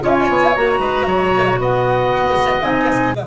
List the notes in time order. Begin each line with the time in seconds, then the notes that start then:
0.00 C#4 F4 C#5 G#5
0.28 B3
0.55 A#3 F#4 A#5
0.78 G#3 B4
1.06 F#3 C#5
1.58 B3 D#5 F#5
2.62 C4 D#4 G#5